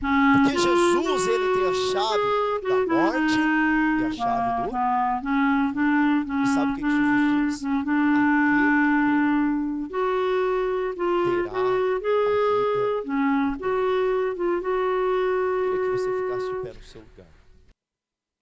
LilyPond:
\new Staff \with { instrumentName = "clarinet" } { \time 4/4 \tempo 4 = 115 cis'4 f'4 fis'2 | gis'4 fis'8 e'8 dis'2 | ais4 b4 cis'4 d'4 | cis'4 d'4. cis'8 d'4~ |
d'2. fis'4~ | fis'4 f'4 fis'4 gis'4~ | gis'4 cis'4 fis'4. f'8 | fis'1 | }